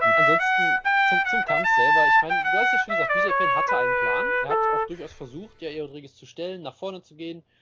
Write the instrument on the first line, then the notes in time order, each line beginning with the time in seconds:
trumpet
0.00 E5
0.39 F#5
0.84 G5
1.25 F#5
1.47 E5
1.63 A5
2.29 G5
2.44 F#5
2.88 E5
3.08 D5
3.28 C#5
3.67 B4
4.49 A4